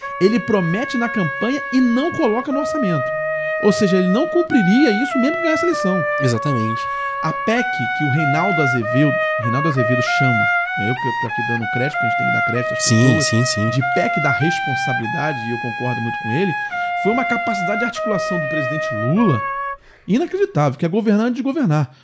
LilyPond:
\new Staff \with { instrumentName = "trumpet" } { \time 4/4 \tempo 4 = 97 cis''1 | dis''2.~ dis''16 fis''8.~ | fis''16 e''4 d''4 cis''4.~ cis''16~ | cis''16 fis''4 f''4 dis''4 cis''8 dis''16~ |
dis''16 f''4 fis''8 ais''8 gis''8 fis''8 f''8.~ | f''16 dis''2 f''4 g''8.~ | g''16 gis''2~ gis''8. f''4~ | f''4 dis''2 cis''4 | }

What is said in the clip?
Ele promete na campanha e não coloca no orçamento. Ou seja, ele não cumpriria isso mesmo que ganhasse a eleição. Exatamente. A PEC que o Reinaldo Azevedo, Reinaldo Azevedo chama, é eu que estou aqui dando crédito, que a gente tem que dar crédito às sim, pessoas, sim, sim. de PEC da responsabilidade, e eu concordo muito com ele, foi uma capacidade de articulação do presidente Lula inacreditável, que é governar antes de governar.